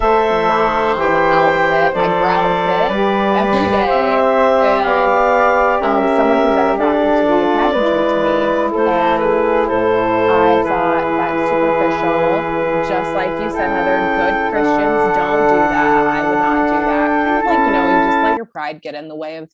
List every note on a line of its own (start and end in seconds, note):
0.00 0.96 A3
0.00 0.95 A4
0.00 2.89 C5
0.00 0.97 E5
0.95 1.93 E3
0.95 1.92 G4
0.95 1.93 G5
1.93 2.88 F3
1.93 2.91 A4
1.93 3.87 D5
2.88 3.85 G3
2.88 7.24 G4
2.88 3.85 B4
3.85 4.82 C5
3.85 4.82 E5
3.92 4.84 C4
4.82 5.79 B3
4.82 5.81 D5
4.82 5.79 F5
5.79 6.76 C#4
5.79 6.78 A#4
5.79 6.77 E5
6.77 7.75 D4
6.77 7.72 A4
6.77 8.71 D5
7.24 7.73 F4
7.72 8.72 G#3
7.72 14.53 E4
7.72 8.69 B4
8.71 9.70 A3
8.71 9.19 A4
8.71 9.18 C5
9.18 9.69 G#4
9.18 9.66 B4
9.67 10.64 A2
9.67 10.65 A4
9.67 10.63 C5
10.63 13.54 E3
10.63 13.53 G#4
10.63 13.53 B4
13.53 14.50 C#3
13.53 18.37 A4
13.53 14.51 G5
14.50 16.43 D3
14.50 17.43 D4
14.50 16.95 F#5
16.46 17.43 D4
16.95 17.41 G5
17.41 18.37 C#4
17.41 18.37 E4
17.41 18.37 A5